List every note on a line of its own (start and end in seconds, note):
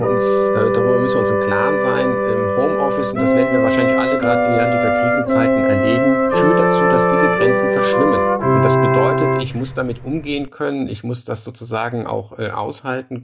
0.00 3.16 G3
0.00 6.32 G4
0.00 3.16 B4
0.00 3.15 D5
3.15 4.20 C4
3.15 4.21 C5
3.15 4.20 E5
4.20 5.25 B3
4.20 5.25 D5
4.20 5.26 F5
5.25 6.30 C4
5.25 7.36 C5
5.25 6.30 E5
6.30 7.37 F3
6.30 7.37 A4
6.30 8.40 D5
7.37 8.42 G3
7.37 7.90 G4
7.37 8.42 B4
7.90 8.39 F4
8.39 9.48 C3
8.39 9.45 E4
8.39 9.47 G4
8.39 9.46 C5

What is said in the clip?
wir uns, äh, darüber müssen wir uns im Klaren sein, im Homeoffice, und das werden wir wahrscheinlich alle gerade während dieser Krisenzeiten erleben, führt dazu, dass diese Grenzen verschwimmen. Und das bedeutet, ich muss damit umgehen können, ich muss das sozusagen auch äh, aushalten